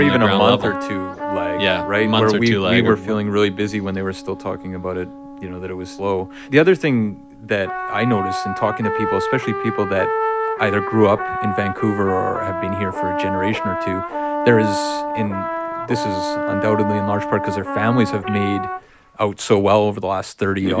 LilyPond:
\new Staff \with { instrumentName = "trombone" } { \time 4/4 \tempo 4 = 102 e'8 b8 cis'4 d'2 | cis'1~ | cis'1~ | cis'4 fis'2 a'4 |
g'4 a'4 g'4 fis'4 | g'8 fis'8 e'4 d'4 e'4 | d'2 e'4 d'4~ | d'2 cis'4 fis'4 | }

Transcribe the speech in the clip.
Or even a month level. or two lag. Yeah, right. Month Where or we, two lag. We were feeling really busy when they were still talking about it. You know that it was slow. The other thing that I noticed in talking to people, especially people that either grew up in Vancouver or have been here for a generation or two, there is in this is undoubtedly in large part because their families have made out so well over the last 30 mm-hmm.